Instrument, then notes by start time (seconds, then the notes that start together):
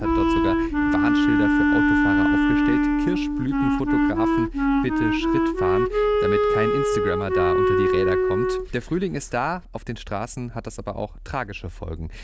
clarinet
0.00 E4
0.70 D4
3.46 C#4
3.82 D4
4.12 E4
4.53 C#4
4.85 D#4
5.18 E4
5.53 F#4
5.89 G#4
7.26 F#4